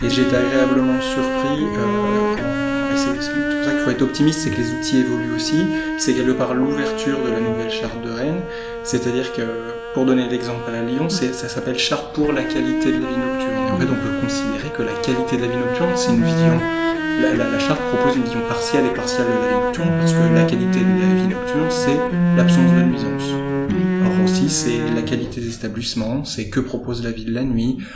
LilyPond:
\new Staff \with { instrumentName = "cello" } { \time 4/4 \tempo 4 = 76 cis'4 c'4 gis4 cis'4 | d'4 dis'2. | a2 ais2~ | ais2.~ ais8 dis'8~ |
dis'8 c'4 cis'4 ais4 b8~ | b8 e8 e'8 dis'8 cis'8 b8 ais4 | b4 e4 fis4 b4 | f4 cis4 fis4 dis4 | }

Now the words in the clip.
Et j'ai été agréablement surpris, euh, en... et c'est pour ça qu'il faut être optimiste, c'est que les outils évoluent aussi, c'est quelque part l'ouverture de la nouvelle charte de Rennes, c'est-à-dire que, pour donner l'exemple à Lyon, c'est, ça s'appelle charte pour la qualité de la vie nocturne. Et en fait, on peut considérer que la qualité de la vie nocturne, c'est une vision la, la, la, charte propose une vision partielle et partielle de la vie nocturne parce que la qualité de la vie nocturne, c'est l'absence de nuisance. Oui. Or aussi, c'est la qualité des établissements, c'est que propose la vie de la nuit,